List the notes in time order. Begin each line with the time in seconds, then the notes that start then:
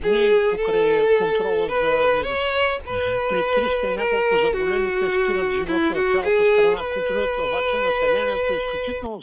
0.03 G#4
0.57 A4
1.68 B4
2.23 C#5
2.86 B4
3.97 A#4
4.53 F#4
5.67 E4
5.94 F#4
6.24 G#4
6.77 B4